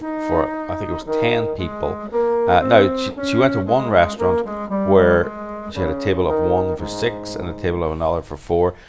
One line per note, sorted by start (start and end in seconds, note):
0.00 1.04 D#4
1.05 1.57 D#3
1.57 2.09 G#3
2.11 2.59 A#3
2.59 3.11 C4
3.16 3.65 C#4
3.65 4.17 G#3
4.18 4.44 A#3
4.44 4.69 G#3
4.69 5.20 G3
5.20 5.72 G#3
5.73 6.25 C#3
6.27 6.78 D#3
6.78 7.82 G#2